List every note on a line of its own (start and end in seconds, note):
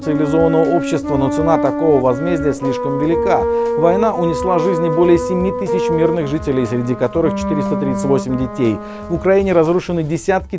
0.00 1.02 C#4
1.02 2.04 D4
2.04 2.56 C#4
2.60 3.08 B3
3.08 4.11 A#3
4.11 5.65 B3
5.65 6.17 A#3
6.20 7.22 G#3
7.22 8.26 G3
8.26 9.30 G#3